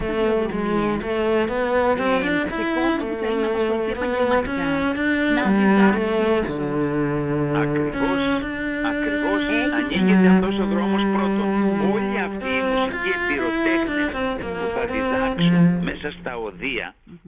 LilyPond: \new Staff \with { instrumentName = "cello" } { \time 4/4 \tempo 4 = 121 a4 gis4 a4 b4 | c'8 d'8 e'4 a2 | b4 cis'4 d'4 g4 | a4 d2. |
cis'4 d'2. | fis4 g2.~ | g4 c'4 f'4 e'4 | d'8 c'8 ais4 c'4 f4 | }